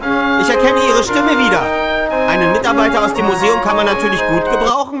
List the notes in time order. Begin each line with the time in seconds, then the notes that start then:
0.00 C#4 G#4 F5
0.52 C4 G#4 C5 D#5
1.05 D4 F4 A#4 F5
1.59 D#4 G5
2.08 C4 C5 G#5
2.63 C#4 G#4 F5
3.14 F#3 F#4 C#5 A#5
3.40 F4
3.65 G#3 D#4 G#5
3.94 C#4
4.16 D#4 C5
4.45 F#5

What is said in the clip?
Ich erkenne Ihre Stimme wieder. Einen Mitarbeiter aus dem Museum kann man natürlich gut gebrauchen,